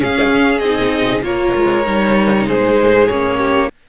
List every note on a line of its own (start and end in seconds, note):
0.00 0.60 C#4
0.00 0.61 C#4
0.00 1.24 G#4
0.00 0.58 F5
0.58 1.22 C4
0.58 1.22 D#4
0.58 1.20 D#5
1.22 1.53 A#3
1.22 1.84 F4
1.22 2.48 A#4
1.22 2.47 C#5
1.56 1.86 G#3
1.85 2.46 G3
1.85 3.09 D#4
2.46 3.08 G#3
2.46 3.38 G#4
2.46 3.08 C5
3.08 3.69 A#3
3.08 3.69 C#4
3.08 3.69 C#5
3.38 3.69 G4